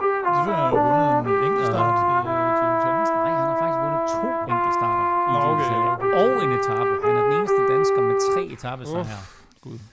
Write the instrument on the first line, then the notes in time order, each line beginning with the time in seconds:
trombone
0.00 G4
0.24 F4
0.47 E4
0.74 D4
1.24 G4
1.77 F4
2.25 E4
4.49 F4
6.01 G4
7.02 G#4
7.46 G4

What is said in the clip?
Det vil have vundet en enkeltstart uh, i uh, Giro d'Italia. Nej, han har faktisk vundet to enkeltstarter i Nå, Giro okay, d'Italia. okay. Og en etape. Han er den eneste dansker med tre etappesejre. Gud.